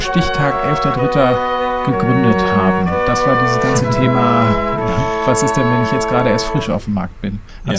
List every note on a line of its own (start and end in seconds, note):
0.00 0.98 A#3
0.00 3.83 F#4
0.00 0.96 C#5
0.00 0.48 F#5
0.49 0.97 E5
0.96 1.92 B3
0.96 1.91 B4
0.96 1.91 D#5
1.91 2.87 F#3
1.91 2.86 A#4
1.91 2.85 C#5
2.85 3.35 B3
2.85 4.75 B4
2.85 3.80 D5
3.35 3.83 A3
3.83 4.78 G#3
3.83 6.69 E4
3.83 4.78 E5
4.75 6.69 A3
4.75 6.66 A4
4.75 6.70 C#5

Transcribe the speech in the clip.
Stichtag 11.03 gegründet haben. Das war dieses ganze Thema, was ist denn, wenn ich jetzt gerade erst frisch auf dem Markt bin? Hat ja.